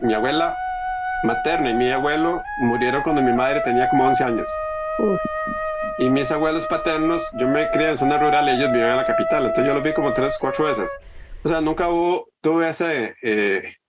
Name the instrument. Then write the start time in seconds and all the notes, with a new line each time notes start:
flute
0.00 F#5
2.44 G#5
3.06 F#5
3.35 E5
3.65 F#5
4.24 D#5
7.32 E5
7.95 F#5
8.55 E5
9.77 D#5
10.40 C#5